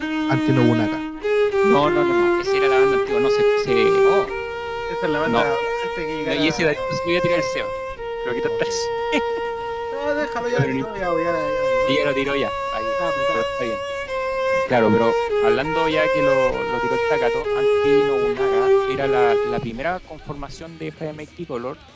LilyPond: \new Staff \with { instrumentName = "violin" } { \time 4/4 \tempo 4 = 98 dis'2 gis'8 g'8 f'4 | g'4 gis'4 g'4 ais'4~ | ais'2. c''4~ | c''4 ais'2.~ |
ais'2 c''2 | cis''2. c''4 | ais'4 gis'8 ais'8 c''4 ais'4~ | ais'8 gis'4. g'4 gis'4 | }